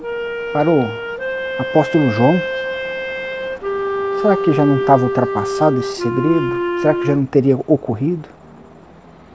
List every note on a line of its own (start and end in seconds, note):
0.00 1.18 A#4
1.18 3.58 C5
3.61 5.97 G4
5.97 7.17 F4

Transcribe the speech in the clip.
para o apóstolo João. Será que já não estava ultrapassado esse segredo? Será que já não teria ocorrido?